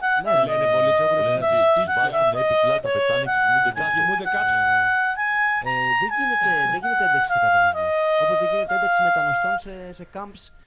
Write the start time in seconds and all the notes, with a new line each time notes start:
0.00 F#5
0.24 E5
0.46 D#5
1.40 E5
1.86 F#5
2.12 E5
2.33 D#5
2.83 C#5
3.25 F#5
3.74 G#5
4.24 F#5
5.16 G#5
5.64 A#5
6.09 G#5
6.81 F#5
7.28 F5
7.73 D#5
8.67 F5